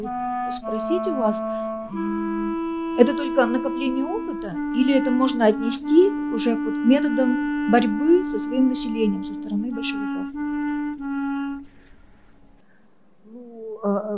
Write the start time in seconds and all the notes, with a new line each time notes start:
0.00 B3
0.60 A3
1.93 E4
4.49 D4
5.45 C#4
5.81 D4
9.67 C#4
10.31 D4
10.96 C#4